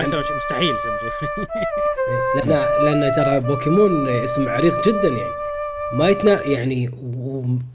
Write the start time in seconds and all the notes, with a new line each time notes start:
0.01 D5
1.48 E5
1.71 D5
1.96 C5
2.46 D5
2.91 E5
3.42 D5